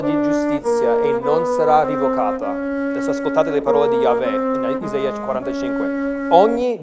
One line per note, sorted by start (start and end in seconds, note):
0.00 0.60 D4
0.63 1.20 A#3
1.20 1.80 B3
1.81 2.39 C4
2.39 3.59 C#4
3.65 4.22 A#3
4.22 4.80 C4
4.80 5.38 G#3
5.38 6.58 C#4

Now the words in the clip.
di giustizia e non sarà rivocata. Adesso ascoltate le parole di Yahweh in Isaia 45. Ogni